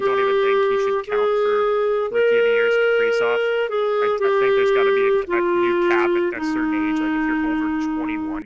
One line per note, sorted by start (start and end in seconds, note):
0.00 1.04 G4
1.06 2.11 G#4
2.11 3.68 A#4
3.69 4.19 G#4
4.19 5.24 G4
5.27 6.32 F4
6.35 8.42 D#4